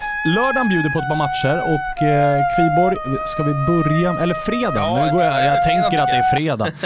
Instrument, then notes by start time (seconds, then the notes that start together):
flute
0.00 G#5
0.96 F#5
1.96 F5
2.93 D#5
4.93 F5
5.89 F#5